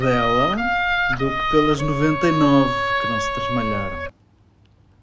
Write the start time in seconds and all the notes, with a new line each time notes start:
0.00 D#5
0.57 F5
1.18 D#5
1.78 C#5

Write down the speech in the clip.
dela do que pelas noventa e nove que não se tresmalharam.